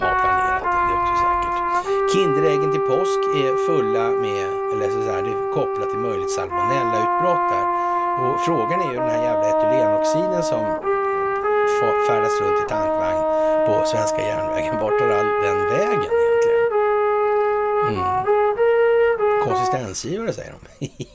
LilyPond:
\new Staff \with { instrumentName = "trombone" } { \time 4/4 \tempo 4 = 97 fis'4 f'2 g'4~ | g'1~ | g'2~ g'8 f'4.~ | f'2~ f'8 dis'4.~ |
dis'4. g'4 gis'4.~ | gis'8 dis'2.~ dis'8 | gis'2 ais'4 gis'4~ | gis'4 fis'8 gis'8 ais'4 gis'8 fis'8 | }